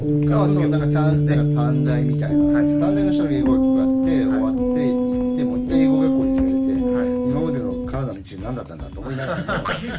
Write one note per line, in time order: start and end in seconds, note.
0.00 2.26 D3
2.28 3.41 D4
3.41 4.54 C4
4.54 5.67 B3
5.69 6.79 C4
6.79 7.92 B3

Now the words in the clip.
ああそうなんか短なんか短大みたいな、はい。短大の人の英語学校があって、はい。終わって行ってもう一回英語学校に入れられて、はい。今までのカナダの道何だったんだと思いながらも